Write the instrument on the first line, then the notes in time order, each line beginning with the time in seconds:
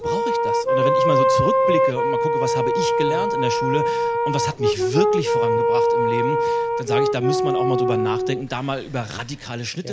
saxophone
0.00 A#4
0.64 C5
1.93 A#4
4.58 G#4
4.75 F#4
4.90 G#4
5.22 A#4
6.84 G#4
7.16 F#4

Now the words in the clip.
brauche ich das? Oder wenn ich mal so zurückblicke und mal gucke, was habe ich gelernt in der Schule und was hat mich wirklich vorangebracht im Leben, dann sage ich, da muss man auch mal drüber nachdenken, da mal über radikale Schritte